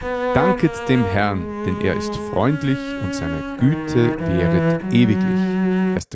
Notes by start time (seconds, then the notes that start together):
0.01 B3
0.58 A#3
1.21 G#3
2.40 C#4
3.58 D#3
4.19 E3
4.82 F#3